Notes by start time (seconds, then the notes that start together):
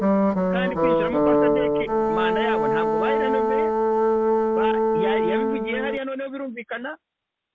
0.00 G3
0.34 F#3
0.74 E3
1.10 D3
1.86 A3